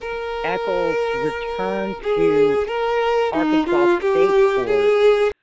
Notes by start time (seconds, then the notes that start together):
0.00 A#4
2.03 G#4
2.67 A#4
3.33 D#4
3.67 F4
4.01 G4
4.66 G#4